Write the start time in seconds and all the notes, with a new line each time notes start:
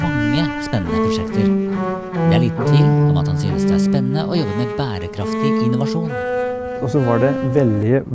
0.00 D4
0.87 A3
1.30 G3
1.74 F#3
2.15 E3
2.63 D3
3.49 G3
4.37 G#3
5.21 A3
6.08 B3
6.95 C4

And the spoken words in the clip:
mange spennende prosjekter. Det er liten tvil om at han synes det er spennende å jobbe med bærekraftig innovasjon. Og så var det veldig